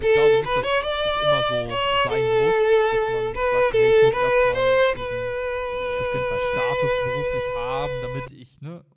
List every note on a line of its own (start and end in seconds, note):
0.02 0.43 A4
0.45 0.63 B4
0.63 0.83 C#5
0.83 1.65 D5
1.69 2.09 C#5
2.09 3.33 A4
3.34 3.71 B4
3.71 4.13 A4
4.13 4.53 B4
4.53 4.94 C5
4.96 8.27 B4